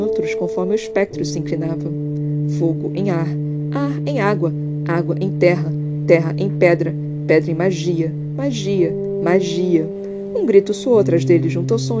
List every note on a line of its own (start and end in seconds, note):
0.00 1.09 A3
1.13 8.76 D3
8.76 10.93 G3
10.93 12.00 C3